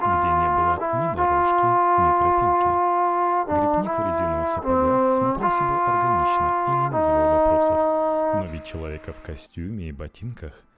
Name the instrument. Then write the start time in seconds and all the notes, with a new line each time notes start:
trombone
0.00 F4
0.79 E4
1.16 F4
3.47 D4
3.84 E4
4.62 C4
5.41 F4
6.91 D#4